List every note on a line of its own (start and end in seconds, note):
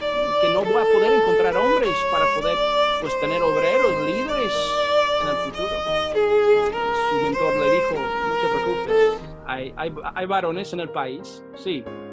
0.00 0.61 D5
0.64 1.52 A4
1.52 1.82 B4
1.84 2.41 C#5
2.41 3.03 D5
3.05 4.28 C5
4.28 5.50 D5
5.54 6.14 D#5
6.14 6.72 G#4
6.72 7.32 A#4
7.32 7.93 C5
7.95 8.86 A#4
8.86 9.17 A4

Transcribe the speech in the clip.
que no voy a poder encontrar hombres para poder pues tener obreros, líderes en el futuro. Su mentor le dijo, no te preocupes, hay, hay, hay varones en el país, sí,